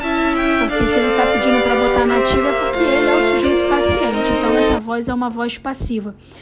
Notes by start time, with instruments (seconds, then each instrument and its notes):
0.00 cello C#4, viola E4, violin E5 A5
0.36 violin G5
0.68 cello D4, viola A4, violin D5 F5
1.01 cello C4
1.37 cello B3, viola G4
2.06 cello C4, violin C5 E5
2.39 cello A#3
2.73 cello A3, viola F4, violin F5
3.42 cello A#3, violin D5
3.79 violin A#4
4.10 cello C4, viola D#4, violin D#5
4.45 violin A4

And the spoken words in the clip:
porque se ele está pedindo para botar nativa é porque ele é o sujeito paciente. Então essa voz é uma voz passiva.